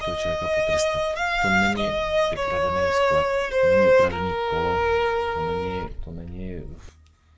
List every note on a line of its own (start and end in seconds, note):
0.00 1.16 D#5
1.16 1.74 F5
1.76 2.35 D#5
2.35 3.50 C#5
3.50 4.09 C5
4.11 5.87 A#4